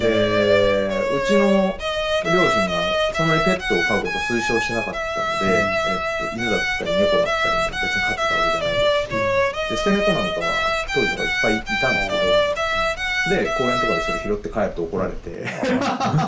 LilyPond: \new Staff \with { instrumentName = "violin" } { \time 4/4 \tempo 4 = 134 d''2 cis''2 | dis''4 e''4 dis''4 e''4 | fis''4 gis''2 e''4~ | e''2~ e''16 fis''4 d''8.~ |
d''16 e''4 fis''4 e''4 d''8.~ | d''16 cis''4 dis''2 e''8.~ | e''16 g''8. fis''4 g''4 d''4 | e''4 fis''4 e''2 | }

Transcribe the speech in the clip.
でうちの両親がそんなにペットを飼うことを推奨してなかったので、うん。えっと、犬だったり猫だったりも別に飼ってたわけじゃないですし、うん。で捨て猫なんかは当時とかいっぱいいたんですけどで公園とかでそれ拾って帰ると怒られて